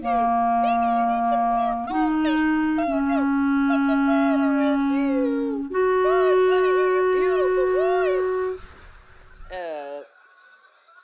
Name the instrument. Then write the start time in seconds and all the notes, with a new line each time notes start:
clarinet
0.00 A#3
1.90 D#4
2.87 C#4
5.70 F#4